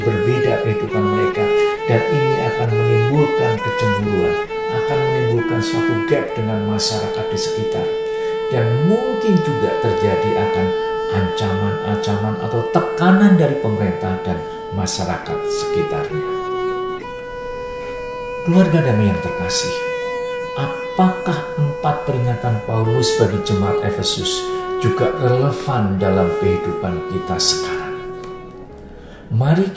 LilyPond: \new Staff \with { instrumentName = "violin" } { \time 4/4 \tempo 4 = 67 gis'4 fis'8 gis'8 a'4 gis'8 a'8 | b'8 gis'8 a'4 e'4 a'4~ | a'1~ | a'1~ |
a'4 gis'4 fis'4 b'4~ | b'1~ | b'4. a'8 gis'4 fis'4~ | fis'4 gis'4 fis'2 | }